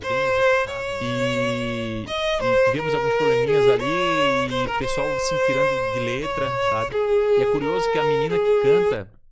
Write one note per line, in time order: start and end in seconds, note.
0.02 0.66 C5
0.66 2.04 C#5
2.07 2.40 D#5
2.40 2.74 C5
2.77 3.46 A#4
3.46 3.79 G#4
3.79 4.48 C#5
4.50 4.66 C5
4.66 4.81 A#4
4.81 6.19 C5
6.22 6.91 C#5
6.92 7.60 G#4
7.60 8.29 A#4
8.29 8.96 G#4